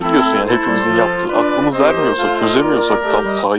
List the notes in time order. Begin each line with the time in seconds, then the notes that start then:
0.00 A3 C4 E4 A4
0.43 E4 A4 C5
0.67 G3
0.84 F3 F4
1.28 D4 B4 D5
1.70 C4 C5 D#5
1.77 G4
1.95 A#3
2.15 A3 F4 F5
2.37 D#5
2.58 A#3 A#4 D5
3.02 A3 G4
3.22 G3 D#5